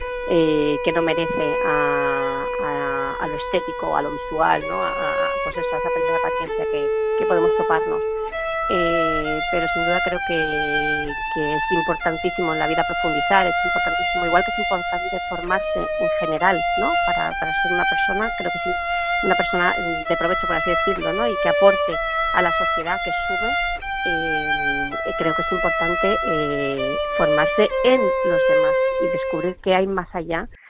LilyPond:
\new Staff \with { instrumentName = "violin" } { \time 4/4 \tempo 4 = 65 b'1~ | b'4 cis''4 b'4 a'4~ | a'4 e''4 f''4 g''4 | a''4 f''2.~ |
f''8. dis''4 f''4 g''4 f''16~ | f''4.~ f''16 e''4 d''4 e''16~ | e''8. f''4 g''4~ g''16 e''4~ | e''4 d''4 c''2 | }